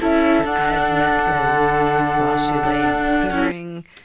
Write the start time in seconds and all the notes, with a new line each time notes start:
0.00 C#4 E4 A4 E5
0.43 D4 F#5
1.30 D3
2.65 D4
3.30 C#4 E4